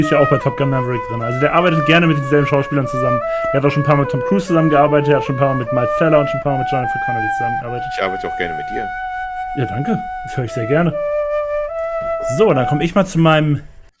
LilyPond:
\new Staff \with { instrumentName = "flute" } { \time 4/4 \tempo 4 = 149 dis''4 b'2 e''4 | d''4 cis''2 d''4 | e''4 cis''4 b'4 cis''4 | a'4 cis''4 d''4 e''4 |
fis''4 g''2 fis''4~ | fis''1~ | fis''2 e''4 d''4~ | d''4 e''2 fis''4 | }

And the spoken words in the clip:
ist ja auch bei Top Gun Maverick drin. Also der arbeitet gerne mit denselben Schauspielern zusammen. Der hat auch schon ein paar Mal mit Tom Cruise zusammengearbeitet, der hat schon ein paar Mal mit Miles Teller und schon ein paar Mal mit Jennifer Connelly zusammengearbeitet. Ich arbeite auch gerne mit dir. Ja, danke. Das höre ich sehr gerne. So, dann komme ich mal zu meinem